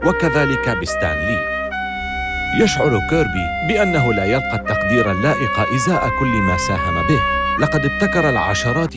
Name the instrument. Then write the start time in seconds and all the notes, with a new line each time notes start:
trumpet
0.01 A#4
0.86 D#5
1.70 F#5
3.35 F5
4.65 D#5
5.05 C#5
5.92 C5
6.76 C#5
7.57 D#5